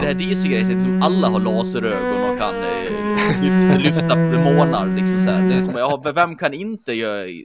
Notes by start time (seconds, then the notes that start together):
0.00 F#3
1.90 B3
2.38 A#3
2.88 G#3
3.33 F#3
3.82 E3
4.76 F#3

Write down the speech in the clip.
det här DC-grejen, liksom alla har laserögon och kan eh, lyfta, lyfta månar liksom så här. Det är liksom, ja, vem kan inte göra